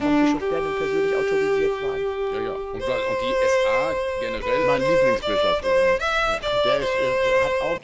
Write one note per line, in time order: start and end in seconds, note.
0.00 0.38 D4
0.40 2.79 G4
2.79 4.39 C5
4.41 4.79 B4
4.79 5.19 C5
5.21 5.61 D5
5.62 5.99 C5
5.99 6.39 E5
6.42 6.80 D5
6.80 7.78 C5